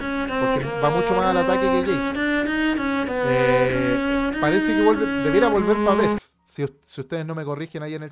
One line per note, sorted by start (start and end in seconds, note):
0.00 0.28 C#4
0.28 0.59 C4
0.62 1.23 A#3
1.23 1.85 C4
1.86 2.15 C#4
2.15 2.46 D4
2.46 2.77 D#4
2.77 3.07 C#4
3.07 3.69 B3
3.71 4.33 C#4
4.33 4.93 D#4
4.93 5.55 C#4
5.56 6.18 G#3